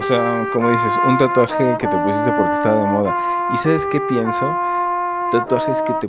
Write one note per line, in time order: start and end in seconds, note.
0.00 0.59 G4
0.61 1.49 F4
1.49 1.80 D#4
1.82 3.04 D4
3.05 3.64 F4
3.64 4.25 G4
4.25 5.46 F4
5.46 6.04 D#4